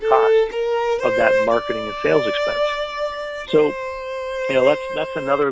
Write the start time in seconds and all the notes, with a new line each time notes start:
0.00 A4
0.51 A#4
0.99 C5
1.50 D5
3.47 C5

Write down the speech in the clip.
cost of that marketing and sales expense. So, you know, that's that's another